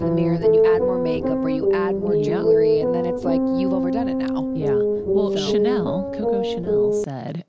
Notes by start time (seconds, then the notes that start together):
0.00 E3
0.42 A3
0.79 B3
1.22 C4
1.61 G3
2.01 G#3
2.43 A3
2.80 B3
3.24 C4
4.60 G#3
5.06 G3
5.45 G#3
5.84 C#4
6.22 A#3
6.65 G#3